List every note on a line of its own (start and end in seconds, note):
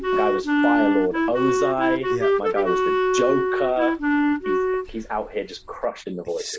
0.00 0.43 F#4
0.43 1.09 D4
1.10 1.31 E4
1.31 1.75 F#4
1.76 1.98 E4
2.00 2.18 F#4
2.18 2.40 G4
2.42 2.53 A4
2.54 2.64 G4
2.64 3.74 F#4
3.75 3.97 E4
3.98 4.40 D4
4.40 4.84 F#4